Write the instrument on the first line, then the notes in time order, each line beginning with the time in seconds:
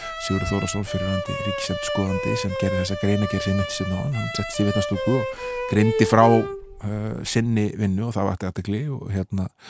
violin
0.00 E5
0.86 D5
1.25 C#5
1.66 D5
2.06 B4
2.48 C5
2.88 D5
4.12 E5
4.53 D5
4.93 C5
5.36 B4
5.76 A4
6.18 G4